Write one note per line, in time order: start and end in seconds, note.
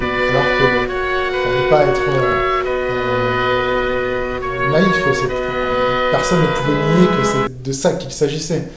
0.00 0.87 B3
0.00 6.61 F#4
0.00 0.88 B4
0.00 0.88 D5
0.87 2.64 A#3
0.87 1.32 C#5
0.87 2.21 F#5
1.32 1.76 B4
1.79 2.64 C#5
2.21 2.64 E5
2.64 4.41 B3
2.64 4.40 B4
2.64 4.41 D#5
4.40 5.29 A#3
4.40 5.28 C#5
5.28 6.18 B3
5.28 7.47 B4
5.28 6.61 D#5
6.20 6.63 A#3
6.61 7.47 G#3
6.61 7.47 G#4
6.61 7.47 E5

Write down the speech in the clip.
alors qu'il ne fallait pas être euh, euh, naïf, personne ne pouvait nier que c'est de ça qu'il s'agissait.